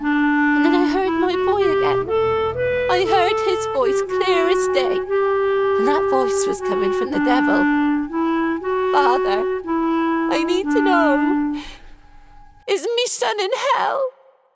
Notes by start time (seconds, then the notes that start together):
0.00 D4
1.04 E4
1.29 F#4
1.56 G4
2.06 A4
2.54 B4
3.03 A4
3.81 G4
4.06 F#4
5.06 G4
6.57 F#4
7.09 D4
8.09 E4
8.60 F#4
9.64 E4
10.61 D4